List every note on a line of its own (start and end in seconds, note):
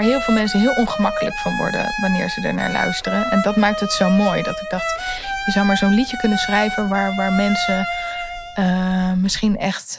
0.00 0.43 E5
0.44 0.88 F#5
0.88 1.29 D#5
1.29 2.57 G#5
2.57 3.00 F#5
3.04 3.47 E5
3.47 4.77 D#5
4.77 4.98 E5
4.98 5.19 F#5
5.22 6.08 G5
6.08 6.93 F#5
6.93 8.66 F5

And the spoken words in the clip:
heel veel mensen heel ongemakkelijk van worden wanneer ze er naar luisteren. En dat maakt het zo mooi. Dat ik dacht, je zou maar zo'n liedje kunnen schrijven waar, waar mensen eh, misschien echt